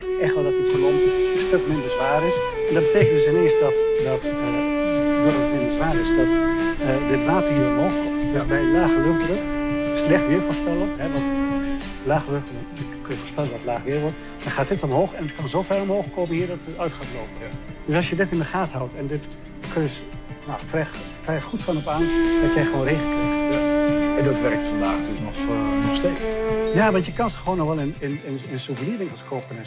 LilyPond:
\new Staff \with { instrumentName = "viola" } { \time 4/4 \tempo 4 = 71 fis'2 b'4 a'4~ | a'4 d'2 e'4 | d'2 e'4 d'4~ | d'4 cis'4 d'2~ |
d'1~ | d'1~ | d'2 e'4 d'4~ | d'2 cis'4 a4 | }